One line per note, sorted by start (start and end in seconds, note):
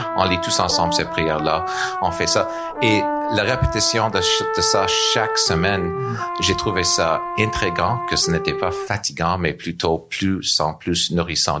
0.00 0.68 E4
0.70 1.03 D4
1.03 1.37 E4
1.37 2.05 F#4
2.05 2.73 E4
2.74 3.42 D4
3.43 4.11 E4
4.12 5.46 A4
5.46 6.14 G4
6.18 8.22 F4
8.22 8.88 G4